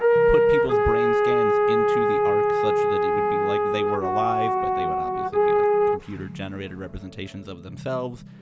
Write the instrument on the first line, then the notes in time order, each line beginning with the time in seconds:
trombone
0.00 A#4
0.68 G#4
4.00 F#4
5.32 G#4